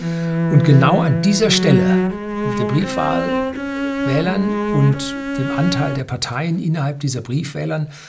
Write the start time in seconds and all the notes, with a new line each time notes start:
0.00 E3
1.42 F#3
2.10 G#3
2.83 C4
3.56 C#4
4.24 G#3
4.93 C#4